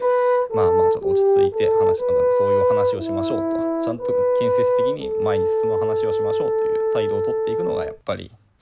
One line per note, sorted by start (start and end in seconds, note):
0.00 0.49 B4
0.50 1.00 A4
1.01 1.51 G4
1.51 1.98 A4
1.98 2.96 B4
2.96 3.96 E4
3.98 4.98 B4
5.00 8.00 A4